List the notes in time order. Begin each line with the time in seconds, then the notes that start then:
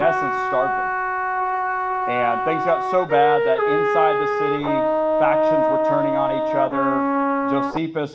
0.00 F#4
3.09 A#4
3.57 G#4
4.66 D#4
6.70 C#4